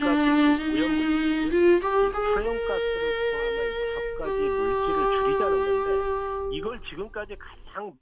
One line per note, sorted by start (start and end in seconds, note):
0.00 0.58 D4
0.58 1.50 D#4
1.51 1.81 F4
1.81 2.12 G4
2.13 2.44 G#4
2.44 4.24 A#4
4.24 6.69 G4